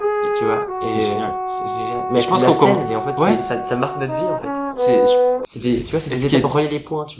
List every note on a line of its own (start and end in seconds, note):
0.00 0.67 G#4
0.67 4.07 F#4
4.07 4.41 D#4
4.42 4.74 C#4
4.74 5.43 B3